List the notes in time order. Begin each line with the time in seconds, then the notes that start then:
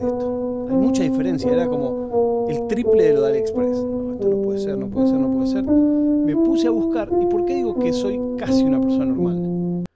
0.00 B3
0.69 C4
1.42 B3
2.10 A#3
2.84 A3
3.54 B3
4.19 G3
4.95 C4
5.66 D4
6.33 E4
7.10 F4
7.75 B3
8.46 C4
9.16 F3